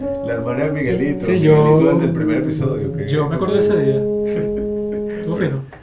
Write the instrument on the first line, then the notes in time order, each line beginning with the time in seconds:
tuba
0.00 C#4
0.87 F#3
1.73 E3
2.16 D#3
2.59 C#3
3.45 G#3